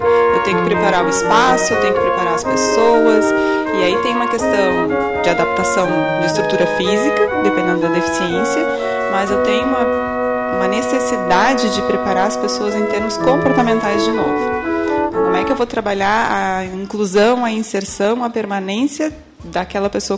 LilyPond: <<
  \new Staff \with { instrumentName = "trumpet" } { \time 4/4 \tempo 4 = 123 cis''4. c''8 ais'4 dis''4 | cis''4 c''4 ais'4. c''8 | cis''4 dis''4 f''2 | g''4 gis''4 dis''4 fis''4 |
gis''4 fis''4 e''4 dis''4~ | dis''1~ | dis''2 e''4 d''4 | cis''4 b'2 a'4 | }
  \new Staff \with { instrumentName = "horn" } { \time 4/4 ais'4 a'16 gis'16 a'8 ais'4. c''8~ | c''8 ais'8 gis'4 g'4. a'8 | ais'4 gis'2 cis''4~ | cis''4 b'2.~ |
b'4 cis''2 b'4~ | b'1~ | b'2. gis'4 | a'2 gis'4 e'4 | }
  \new Staff \with { instrumentName = "trombone" } { \time 4/4 f'4. dis'8 cis'8 d'8 dis'8 fis'8 | f'4 dis'2. | f'4 dis'4 cis'8 dis'8 f'4 | dis'2 gis'4 fis'4 |
e'4 cis'4 fis'2~ | fis'1~ | fis'2 e'2~ | e'4 fis'4 e'8 d'8 cis'4 | }
  \new Staff \with { instrumentName = "tuba" } { \time 4/4 ais4 f4 fis8 f8 fis8 gis8 | ais4 c'8 cis'8 dis'2 | ais4 c'4 cis'4 ais4 | dis4 gis2 dis'4 |
e'4 ais2 b4~ | b1~ | b2 gis4 e4 | a8 e'8 d'8 b8 e'4 a4 | }
>>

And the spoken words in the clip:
Eu tenho que preparar o espaço, eu tenho que preparar as pessoas, e aí tem uma questão de adaptação de estrutura física, dependendo da deficiência, mas eu tenho uma, uma necessidade de preparar as pessoas em termos comportamentais de novo. Então, como é que eu vou trabalhar a inclusão, a inserção, a permanência daquela pessoa